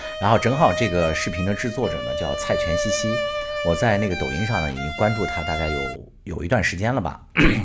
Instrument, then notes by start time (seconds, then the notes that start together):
violin
0.00 D#5
1.83 D5
4.10 G5
4.76 F5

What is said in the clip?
然后正好这个视频的制作者呢叫蔡全西西。我在那个抖音上呢，已经关注她大概有有一段时间了吧。